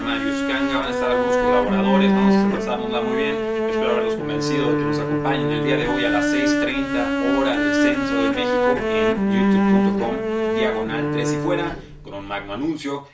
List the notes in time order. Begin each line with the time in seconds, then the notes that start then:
0.00 C#4
0.83 B3
1.67 G3
2.56 A3
4.18 D3
5.86 D4
6.70 C#4
7.54 D4
7.94 C#4
8.34 B3
8.78 A3
9.15 G3
10.04 A3
10.86 D3